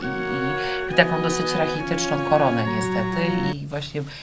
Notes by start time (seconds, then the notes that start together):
0.00 A#3 F#4 C#5 F#5
0.89 B3 D#5 G#5
1.78 C#4 F4 C#5
2.63 F#3 F#4 A#5
3.10 F4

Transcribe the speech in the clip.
I, i, I taką dosyć rachityczną koronę niestety i właśnie